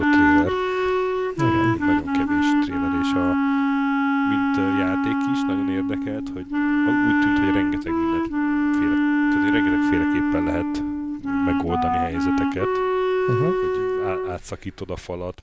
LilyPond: \new Staff \with { instrumentName = "clarinet" } { \time 4/4 \tempo 4 = 134 d'4 fis'2 e'4 | d'8 cis'8 d'4 cis'2~ | cis'1~ | cis'2~ cis'8 d'4.~ |
d'4. e'4 d'4.~ | d'1~ | d'4 cis'4 b4 cis'4 | fis'1 | }